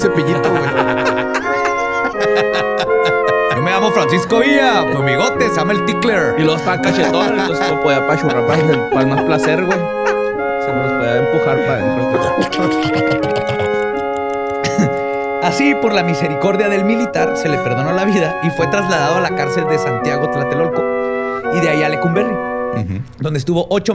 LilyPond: <<
  \new Staff \with { instrumentName = "trumpet" } { \time 4/4 \tempo 4 = 84 ais'2 f''4 dis''4 | f''8 dis''8 cis''4 dis''4 f''8 cis''8~ | cis''8 fis''2 f''4 fis''8~ | fis''8 gis''2 f''4 fis''8~ |
fis''8 gis''4 fis''8 f''8 fis''4 f''8~ | f''1 | fis''4 gis''2 fis''8 e''8 | d''4 e''4 fis''4 d''4 | }
  \new Staff \with { instrumentName = "horn" } { \time 4/4 f'4 fis'4 gis'8 ais'8 c''4~ | c''4 ais'4 gis'2~ | gis'8 ais'4 gis'2 ais'8~ | ais'8 gis'4 c''4 cis''4.~ |
cis''8 c''4 ais'8 cis''4 c''8 cis''8~ | cis''1~ | cis''2~ cis''8 b'8 ais'4 | b'2 cis''4 b'4 | }
  \new Staff \with { instrumentName = "trombone" } { \time 4/4 cis'4 dis'4 f'4 gis'8 fis'8 | f'2 dis'4 cis'4~ | cis'4. dis'4 cis'4.~ | cis'8 dis'4 gis'2 ais'8~ |
ais'8 dis'8 f'8 fis'8 ais'8 gis'4.~ | gis'1 | cis'8 fis'4. f'4 fis'4~ | fis'4 g'4 fis'2 | }
  \new Staff \with { instrumentName = "tuba" } { \time 4/4 ais4 c'4 cis'4 gis4 | a4 ais4 c'4 cis'8 f8~ | f8 ais4 c'4 cis'4 ais8~ | ais8 c'4 gis4 cis'8 c'8 ais8~ |
ais8 c'8 cis'8 dis'4 gis4 cis'8~ | cis'1 | ais8 fis8 cis'4 cis4 fis4 | b2 ais4 b4 | }
>>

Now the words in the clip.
cepillito, güey. Yo me llamo Francisco Villa, pues mi bigote se llama el Tickler. Y luego estaba cachetón, entonces lo podía pachurrar para, para más placer, güey. Se los podía empujar para adentro. Así, por la misericordia del militar, se le perdonó la vida y fue trasladado a la cárcel de Santiago Tlatelolco y de ahí a Lecumberri, donde estuvo ocho